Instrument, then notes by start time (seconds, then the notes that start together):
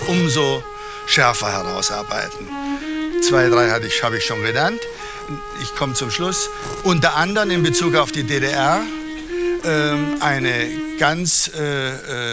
viola
0.00 A#4
0.61 G#4
2.48 C#4
2.81 D#4
3.11 F4
3.73 A#4
4.98 G#4
7.43 F4
8.04 D#4
9.29 F4
9.63 D#4
9.89 D4
10.21 D#4
10.40 F4
10.54 D#4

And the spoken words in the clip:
umso schärfer herausarbeiten. Zwei, drei habe ich, hab ich schon genannt. Ich komme zum Schluss. Unter anderem in Bezug auf die DDR ähm, eine ganz äh,